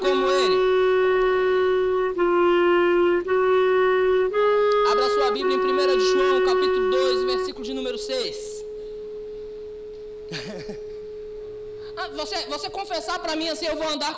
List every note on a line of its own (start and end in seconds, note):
0.00 2.14 F#4
2.15 3.22 F4
3.24 4.30 F#4
4.30 5.37 G#4
5.39 7.49 F#4
7.49 13.91 G#4